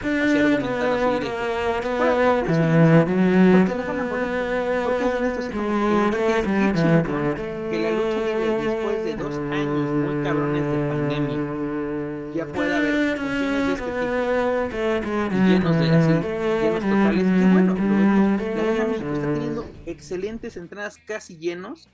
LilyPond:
\new Staff \with { instrumentName = "cello" } { \time 4/4 \tempo 4 = 98 d'4 b4 ais4 b4 | e4 fis4 b2~ | b4 gis4 a8 g8 e8 d8 | a2. d4~ |
d1~ | d8 d'4 cis'4 b4. | a8 gis8 fis8 e4 a4 g8 | fis4 g4 a4 d4 | }